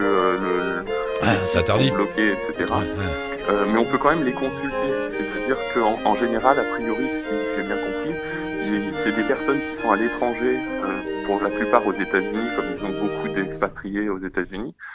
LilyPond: <<
  \new Staff \with { instrumentName = "violin" } { \time 4/4 \tempo 4 = 141 d''4 dis''4 f''8 dis''8 cis''4 | c''4 cis''4 dis''4 f''4 | dis''4 f''8 dis''8 gis''2 | g''4 f''4 dis''4 f''4 |
g''4 f''2 g''4~ | g''4 f''4 g''4 gis''4 | g''4. gis''8 ais''4 gis''4 | g''4 f''4 dis''2 | }
  \new Staff \with { instrumentName = "horn" } { \time 4/4 ais'2 c''4 ais'4 | a'4 ais'4 gis'2~ | gis'2~ gis'8 ais'8 c''4 | ais'8 c''8 cis''4 c''4 ais'4~ |
ais'4 c''4 ais'2~ | ais'1~ | ais'4 c''4 ais'8 gis'8 c''4 | ais'4. gis'8 g'2 | }
  \new Staff \with { instrumentName = "cello" } { \time 4/4 f'4 g'4 f'2~ | f'2 dis'4 cis'4 | c'4 cis'2 c'8 d'8 | dis'4 ais'8 gis'8 g'4 f'4 |
dis'2 d'4 dis'4~ | dis'4 d'4 dis'4 f'4 | dis'1~ | dis'4 d'4 ais2 | }
  \new Staff \with { instrumentName = "tuba" } { \time 4/4 ais4 a8 g8 a4 ais4 | f4 ais4 c'4 cis'4 | gis4 cis8 dis8 f8 cis8 gis4 | g8 gis8 ais4 c'4 d'4 |
dis'4 a4 ais4 dis8 f8 | g8 dis8 ais4 dis'4 d'4 | dis'4 c'4 g4 gis4 | ais8 gis8 ais4 dis2 | }
>>